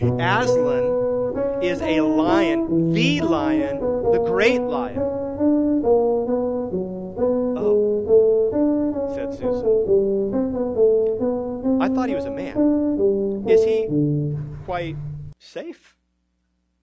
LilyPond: \new Staff \with { instrumentName = "tuba" } { \time 4/4 \tempo 4 = 134 b,4 b2 cis'4 | dis'4 e'4 e4 e'8 dis'8 | cis'8 b8 ais4 b4 cis'4 | d'4 ais4 b4 fis4 |
b4 gis4 a4 d'4 | cis'4 b8 a8 g4 c'8 b8 | a4 b4 c'4 cis'4 | d'4 g4 a4 d4 | }